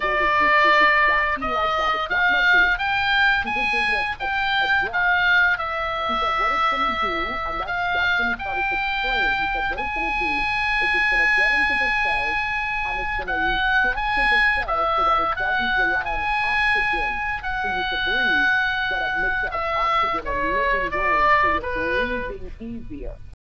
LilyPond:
\new Staff \with { instrumentName = "oboe" } { \time 4/4 \tempo 4 = 86 d''2 dis''4 f''4 | g''4 gis''4 g''4 f''4 | e''2. f''4 | g''2 gis''2~ |
gis''2. fis''4 | gis''4 e''4 fis''4 gis''4~ | gis''4 fis''2. | e''4 cis''4 d''4 b'4 | }